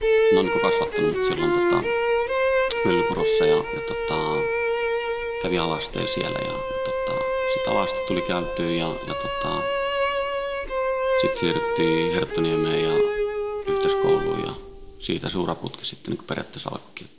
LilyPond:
\new Staff \with { instrumentName = "violin" } { \time 4/4 \tempo 4 = 132 a'4 ais'4 gis'8 fis'8 f'4 | ais'4 c''4 ais'4 a'4 | ais'1~ | ais'4 c''2.~ |
c''1 | cis''2.~ cis''8 c''8~ | c''4 ais'2 gis'4~ | gis'2 g'2 | }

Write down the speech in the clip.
ne on niin kasvattanut mut silloin tota, Myllypurossa ja, ja tota, kävi alasteilla siellä ja, ja tota, sitten alasta tuli käytyä ja, ja tota, sitten siirryttiin Herttoniemeen ja yhteiskouluun ja siitä suuraputki sitten niin periaatteessa alkoikin.